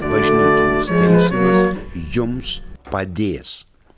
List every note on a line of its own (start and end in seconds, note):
0.00 0.87 D3
0.00 0.86 A3
0.00 0.87 F#4
0.00 0.86 D5
0.86 1.31 F3
0.86 1.30 G#3
0.86 1.31 G#4
0.86 1.07 C#5
1.11 1.30 B4
1.30 1.74 F#3
1.30 1.76 A#3
1.30 1.74 F#4
1.30 1.73 C#5